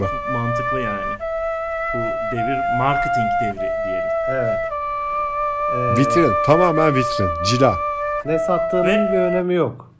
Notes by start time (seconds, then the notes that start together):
0.00 D5
1.19 E5
2.35 F5
3.56 E5
4.70 D5
8.24 E5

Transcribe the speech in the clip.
çok mantıklı yani. Bu devir marketing devri diyelim. Evet. Ee, vitrin tamamen vitrin cila. Ne sattığının Ve, bir önemi yok.